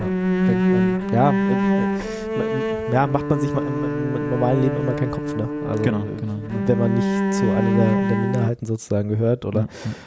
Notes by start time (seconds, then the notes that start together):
0.00 F#3
1.00 G3
2.02 A3
3.00 D3
6.50 G3